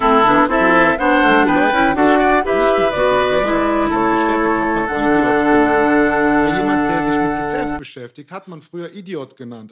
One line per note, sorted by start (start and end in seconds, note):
0.00 0.26 A3
0.00 0.23 C4
0.00 0.48 E4
0.00 0.49 A4
0.25 0.48 B3
0.25 0.48 D4
0.48 0.97 C4
0.48 0.97 E4
0.48 0.98 A4
0.48 0.98 E5
0.97 1.22 B3
0.97 1.71 D4
0.97 1.46 C5
0.97 1.46 F#5
1.22 1.46 A3
1.46 1.71 B3
1.46 1.95 B4
1.46 1.95 G5
1.71 1.95 C#4
1.71 1.94 E4
1.94 2.43 D4
1.94 2.42 F#4
1.94 2.18 A4
1.94 2.44 F#5
2.18 2.43 D5
2.42 2.93 E4
2.42 2.91 G4
2.42 3.89 B4
2.42 2.90 E5
2.90 3.42 B3
2.90 3.43 F#4
2.90 3.88 D5
3.42 3.90 G#3
3.42 4.88 E4
3.89 4.88 A3
3.89 7.79 A4
3.89 4.87 C#5
4.87 7.79 D3
4.87 7.79 D4
4.87 7.79 F#5